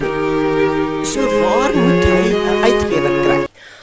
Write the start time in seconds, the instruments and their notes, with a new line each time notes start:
0.00 cello D#3, viola D#4, violin G4 A#4
1.12 cello G#3, violin G#4 C5
1.73 cello F3, viola F4, violin C#5
2.01 cello F#3
2.30 cello G#3, viola F#4, violin D#5
2.89 cello C#3, viola F4, violin C#5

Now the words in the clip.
nie. So waar moet hy 'n uitgewer kry?